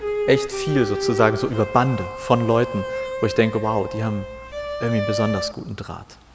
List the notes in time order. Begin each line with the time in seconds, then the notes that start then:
0.00 G#4
0.50 G4
1.51 C5
4.51 D5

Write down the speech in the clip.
echt viel sozusagen so über Bande von Leuten, wo ich denke, wow, die haben irgendwie einen besonders guten Draht.